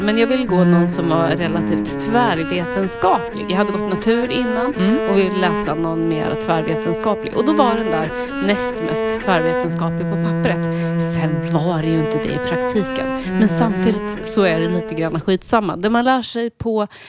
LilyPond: \new Staff \with { instrumentName = "cello" } { \time 4/4 \tempo 4 = 127 cis'4 f4 cis4 gis,4 | cis4 cis'8 b8 ais4 gis4~ | gis8 ais8 b4 a4 gis4 | a2.~ a8 gis8~ |
gis8 a8 b8 cis'8 b8 a4 b8~ | b8 e2.~ e8~ | e4 a4 b4 c'4 | fis8 e8 fis8 gis8 a2 | }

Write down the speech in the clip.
Men jag ville gå någon som var relativt tvärvetenskaplig. Jag hade gått natur innan mm. och ville läsa någon mer tvärvetenskaplig. Och då var den där näst mest tvärvetenskaplig på pappret. Sen var det ju inte det i praktiken. Men samtidigt så är det lite grann skitsamma. Det man lär sig på